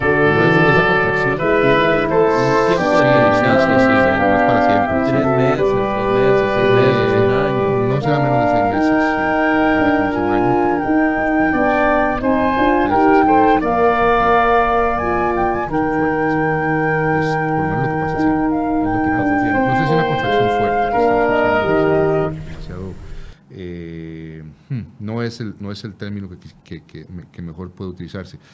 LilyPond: <<
  \new Staff \with { instrumentName = "flute" } { \time 4/4 \tempo 4 = 86 d''2 e''4 c''4 | d''4 e''4 f''4 e''4 | d''2.~ d''8 f''8~ | f''8 g''2 gis''4 g''8~ |
g''4. gis''4 g''4 f''8~ | f''4. gis''8 g''16 gis''16 g''4.~ | g''2~ g''8 f''8 g''4~ | g''4 f''4. dis''4. | }
  \new Staff \with { instrumentName = "oboe" } { \time 4/4 a'2 b'4 a'4 | g'2.~ g'8 a'8 | b'2.~ b'8 ais'8~ | ais'1~ |
ais'8 d''4 c''4 ais'8 c''8 d''8~ | d''2~ d''8 ais'4.~ | ais'1 | c''2 ais'2 | }
  \new Staff \with { instrumentName = "horn" } { \time 4/4 fis'2 e'2 | d'4 c'4 d'4 e'8 fis'8 | g'2.~ g'8 d'8~ | d'8 dis'2 f'4 dis'8~ |
dis'8 d'4 dis'8 f'8 g'8 a'8 ais'8~ | ais'4. f'4 dis'4.~ | dis'1~ | dis'2 d'4 g'4 | }
  \new Staff \with { instrumentName = "tuba" } { \time 4/4 d8 e8 fis4 gis4 a4 | b4 c'4 b4 c'4 | g2.~ g8 ais8~ | ais8 dis'4. d'4. dis'8~ |
dis'8 b4 c'8 d'8 dis'4 ais8~ | ais2~ ais8 dis4.~ | dis2 dis'4. d'8 | c'8 ais8 gis4 ais4 dis4 | }
>>